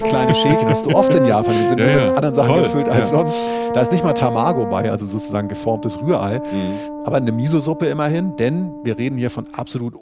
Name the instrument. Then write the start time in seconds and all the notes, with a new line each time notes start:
horn
0.00 A3
0.91 C4
1.36 F4
1.78 C4
2.24 A#3
5.04 D4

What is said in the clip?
kleine Schälchen. Das hast du oft in Japan. Die sind ja, nur mit anderen Sachen toll. gefüllt als sonst. Da ist nicht mal Tamago bei, also sozusagen geformtes Rührei. Mhm. Aber eine Miso-Suppe immerhin, denn wir reden hier von absolut